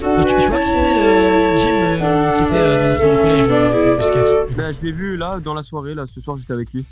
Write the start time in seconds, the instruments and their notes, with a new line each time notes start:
0.00 tuba D4, viola F#4, clarinet A4, flute F#5
0.24 clarinet B4, flute G#5
0.49 tuba C#4, viola E4, clarinet C#5, flute A5
0.74 tuba B3
0.99 tuba A3
1.97 tuba D4, viola D4, clarinet A4, flute F#5
2.48 tuba G#3, clarinet B4, flute E5
2.98 tuba A3, viola C#4, clarinet A4
3.47 tuba B3, viola D4, flute D5
3.70 viola E4, clarinet G#4
3.97 tuba A3, viola F#4, clarinet A4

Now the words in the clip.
euh, tu, tu vois qui c'est euh, Jim euh, qui était dans notre collège Hugo Hugo. Là, je l'ai vu là dans la soirée là ce soir j'étais avec lui.